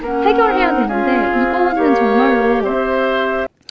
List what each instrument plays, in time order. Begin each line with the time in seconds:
0.00 bassoon A#3, clarinet C#4, oboe A#4, flute F#5
0.46 bassoon C4, clarinet D#4
0.87 bassoon C#4, clarinet F4, oboe G#4, flute F5
1.31 bassoon C4
1.75 bassoon A#3, clarinet G4, oboe C#5
2.62 bassoon C4, oboe C5, flute E5